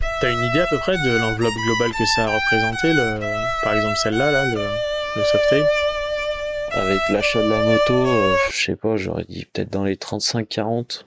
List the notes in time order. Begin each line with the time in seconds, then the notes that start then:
0.01 E5
0.92 F#5
1.41 A#5
1.57 B5
1.92 A5
2.26 G5
2.71 F#5
3.21 E5
4.11 F#5
4.55 D5
6.70 E5
7.19 D5
8.04 C#5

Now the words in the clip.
T'as une idée à peu près de l'enveloppe globale que ça a représenté, le... par exemple celle-là, là, le, le Softail Avec l'achat de la moto, euh, je sais pas, j'aurais dit peut-être dans les 35-40.